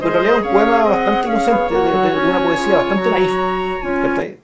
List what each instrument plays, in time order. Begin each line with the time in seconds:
0.00 bassoon G#3, clarinet G#4, oboe C5, flute D#5
0.41 bassoon C#4, oboe C#5, flute F5
0.83 bassoon C4, oboe D#5, flute F#5
1.24 bassoon C#4, oboe C#5, flute F5
1.49 bassoon B3
1.69 bassoon A#3, clarinet F#4, flute F#5
1.91 bassoon F#3
2.13 bassoon C#4, flute G#5
2.52 bassoon C#3, clarinet F4
2.94 bassoon F#3, clarinet F#4, flute A#5
3.80 bassoon C#4, clarinet F4, flute G#5